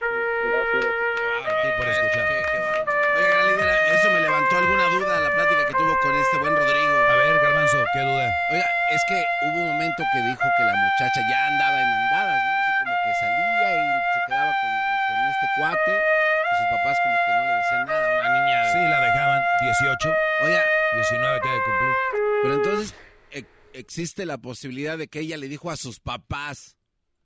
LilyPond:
\new Staff \with { instrumentName = "trumpet" } { \time 4/4 \tempo 4 = 84 ais'2 dis''2 | d''4 dis''4 c''4 d''4 | c''4 d''2 f''4~ | f''2 g''8 f''8 g''4~ |
g''2 f''2 | g''2 dis''4 f''4~ | f''4 dis''8 f''2~ f''8 | dis''2 c''4 gis'4 | }